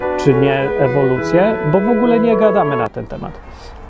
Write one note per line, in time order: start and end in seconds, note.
0.00 0.28 B3
0.00 0.29 D4
0.00 0.56 F#4
0.00 2.29 B4
0.29 0.57 A3
0.29 0.58 C#4
0.56 0.86 G#3
0.56 1.15 B3
0.56 0.70 B4
0.74 0.87 E4
0.86 1.15 F#3
0.86 1.16 F#4
1.15 1.44 E3
1.15 2.86 E4
1.15 1.45 G#4
1.44 1.72 F#3
1.44 1.74 A4
1.72 2.01 G#3
1.72 2.60 B4
2.01 2.30 E3
2.30 2.86 A3
2.30 2.86 C#5
2.60 2.86 A4